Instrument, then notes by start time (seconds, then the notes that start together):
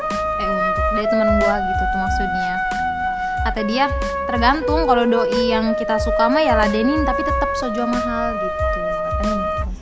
flute
0.00 D#5
1.03 E5
1.52 F#5
3.55 C#5
4.60 B4
5.62 D#5
6.64 C#5
7.61 D#5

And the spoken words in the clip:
eh untuk dari teman gua gitu tuh maksudnya. Kata dia tergantung kalau doi yang kita suka mah ya ladenin tapi tetap sojo mahal gitu katanya gitu.